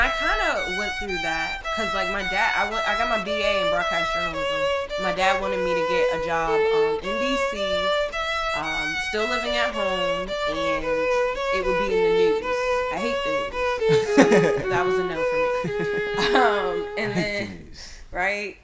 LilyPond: \new Staff \with { instrumentName = "violin" } { \time 4/4 \tempo 4 = 111 e''4 fis''4 g''4 e''4 | fis''4 e''4 d''4 e''4 | cis''4 d''8 cis''8 b'2 | a'4 cis''4 d''4 e''4 |
fis''4 e''8 d''8 cis''4 d''8 cis''8 | b'4 cis''8 b'8 a'4 b'4 | cis''4 b'8 a'8 gis'4 fis'4 | b'4 gis'2. | }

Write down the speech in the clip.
I kind of went through that cuz like my dad I went I got my BA in broadcast journalism. My dad wanted me to get a job um in DC uh still living at home and it would be in the news. I hate the news. So that was a no for me. Um and then right?